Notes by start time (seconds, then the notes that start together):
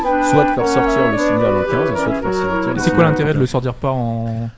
0.00 B3 D4 B4 G5
0.57 A#3 C#4 C#5 F#5
0.86 E5
1.11 B3 D4 D5
1.39 F#4 B4
1.64 E3 G4 C#5
1.93 C#4 A#4 D5
2.07 G#4 E5
2.21 F#3 F#4 A#4 C#5
2.49 E4
2.75 B2 D#4 F#4 B4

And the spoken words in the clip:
soit de faire sortir le signal en 15, soit de faire sortir le Et c'est signal quoi l'intérêt de 31. le sortir pas en.